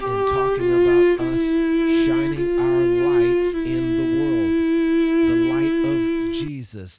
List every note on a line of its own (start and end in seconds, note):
0.00 0.59 G4
0.59 1.17 F4
1.18 2.36 E4
2.36 3.53 F4
3.53 6.47 E4